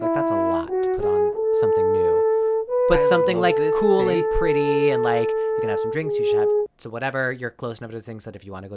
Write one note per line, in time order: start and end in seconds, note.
0.00 0.67 E4
0.68 0.99 F#4
0.99 1.32 G#4
1.35 2.68 A4
2.68 3.33 B4
3.33 6.00 A4
6.01 6.66 G#4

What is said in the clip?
Like that's a lot to put on something new. But I something like cool and pretty and like you can have some drinks, you should have so whatever, you're close enough to things that if you want to go